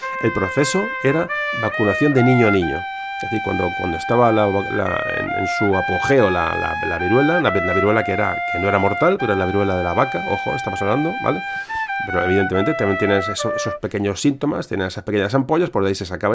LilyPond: \new Staff \with { instrumentName = "trumpet" } { \time 4/4 \tempo 4 = 139 c''2. d''4 | dis''4 f''4 g''2~ | g''2.~ g''16 dis''8.~ | dis''16 f''4 g''4 gis''4.~ gis''16~ |
gis''16 g''4 e''4 f''4.~ f''16~ | f''4~ f''16 g''2~ g''8.~ | g''2. a''8 g''8 | fis''4 e''2 d''4 | }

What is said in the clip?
el proceso era vacunación de niño a niño. Es decir, cuando, cuando estaba en, su apogeo la, viruela, una, viruela que, era, que no era mortal, pero era la viruela de la vaca, ojo, estamos hablando, ¿vale? Pero evidentemente también tienes esos, pequeños síntomas, tienes esas pequeñas ampollas, por ahí se sacaba